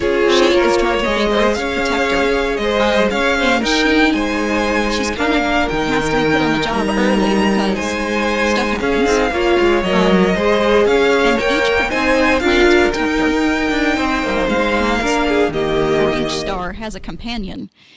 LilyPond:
<<
  \new Staff \with { instrumentName = "violin" } { \time 4/4 \tempo 4 = 116 cis''2 dis''4 f''4~ | f''4 dis''4 f''4 g''4 | gis''2 f''4 g''4~ | g''4 ais''2 gis''4~ |
gis''4 f''2 dis''4~ | dis''4 f''4 g''4 gis''4 | f''4 g''2. | f''2 dis''2 | }
  \new Staff \with { instrumentName = "violin" } { \time 4/4 gis'4 ais'8 cis''4 c''8 cis''4~ | cis''4 c''4 cis''8 c''8 ais'4 | c''2 ais'2~ | ais'2. c''4~ |
c''4 gis'4 cis''2 | c''4 cis''2 c''4 | ais'2. c''4~ | c''4 ais'8 gis'8 g'2 | }
  \new Staff \with { instrumentName = "viola" } { \time 4/4 f'2 gis'2~ | gis'2. dis'4~ | dis'2 d'4 dis'4~ | dis'1~ |
dis'4 cis'8 dis'8 f'4 ais'4 | gis'2 ais'4 dis'4 | f'4 dis'2.~ | dis'4 d'4 ais2 | }
  \new Staff \with { instrumentName = "cello" } { \time 4/4 cis'8 c'8 ais4 gis4 cis'4~ | cis'4 gis4 cis'4 dis'4 | gis2 ais4 dis4~ | dis4 g2 gis4~ |
gis4 cis'8 c'8 ais8 gis8 fis4 | gis4 cis'4 ais4 c'4 | d'4 dis'4. d'8 c'8 ais8 | gis4 ais4 dis2 | }
>>